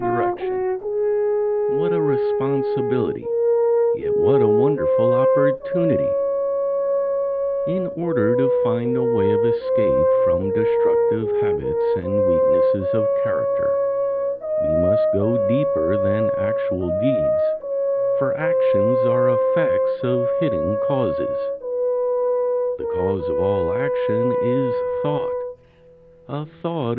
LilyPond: \new Staff \with { instrumentName = "horn" } { \time 4/4 \tempo 4 = 75 f'8 fis'8 gis'2. | ais'4 gis'4 c''4 cis''4~ | cis''2 b'4 ais'4 | c''4 ais'4 gis'8 ais'8 c''4 |
cis''2 dis''4 cis''4~ | cis''4 dis''4 cis''4 c''4~ | c''4 cis''2 b'4~ | b'8 ais'8 b'2. | }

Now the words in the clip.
direction. What a responsibility Yet what a wonderful opportunity! In order to find a way of escape from destructive habits and weaknesses of character, we must go deeper than actual deeds, for actions are effects of hidden causes. The cause of all action is thought. A thought